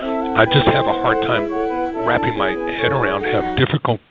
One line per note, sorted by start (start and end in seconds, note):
0.00 0.42 C4
0.00 3.18 E4
0.00 0.43 A4
0.00 0.21 E5
0.21 0.42 F#5
0.43 0.62 B3
0.43 0.64 B4
0.43 0.86 G5
0.62 0.83 A3
0.62 1.28 C5
0.86 1.09 B3
0.86 1.26 F#5
1.09 1.29 A3
1.26 1.50 G#3
1.26 1.46 B4
1.26 1.48 E5
1.46 1.67 C#5
1.46 1.92 F#5
1.53 1.70 A3
1.67 1.91 B3
1.67 1.88 B4
1.91 2.10 C#4
1.91 2.33 A4
1.91 2.13 E5
2.10 2.31 D4
2.10 2.34 A5
2.33 2.54 C#4
2.33 2.74 G#4
2.33 3.19 G#5
2.54 2.75 B3
2.74 2.96 A3
2.74 3.16 C#5
2.96 3.17 G#3
3.18 3.39 A3
3.18 3.60 D#4
3.18 3.60 F#4
3.18 3.60 F#5
3.40 3.60 F#3